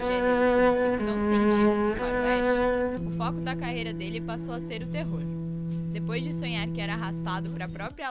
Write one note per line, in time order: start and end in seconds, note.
0.00 0.98 B3
0.98 1.97 G#3
1.98 2.96 B3
2.96 7.87 E3